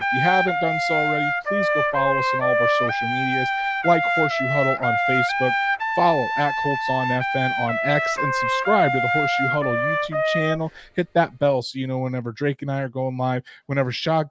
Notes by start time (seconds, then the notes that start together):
0.00 G5
0.47 F5
1.45 D5
1.93 C5
2.40 D5
2.88 G5
3.83 F5
4.30 E5
4.82 F5
5.28 G5
5.79 A5
7.20 G5
7.68 E5
8.16 C5
8.64 F5
9.61 D5
10.11 D#5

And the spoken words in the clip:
If you haven't done so already, please go follow us on all of our social medias, like Horseshoe Huddle on Facebook, follow at Colts on FN on X and subscribe to the Horseshoe Huddle YouTube channel. Hit that bell so you know whenever Drake and I are going live, whenever Shot